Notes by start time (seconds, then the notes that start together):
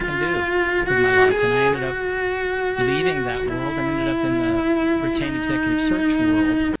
0.00 F4
0.86 F#4
1.30 G#4
1.74 F#4
3.48 E4
5.21 D#4